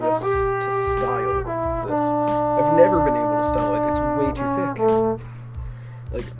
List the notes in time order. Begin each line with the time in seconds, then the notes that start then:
0.00 D#4
0.22 G4
1.46 E4
1.87 D4
4.36 C#4
4.76 A3